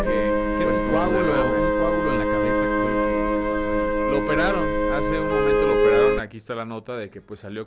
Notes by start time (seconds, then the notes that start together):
0.00 G#3 D#4 C5
5.30 G#4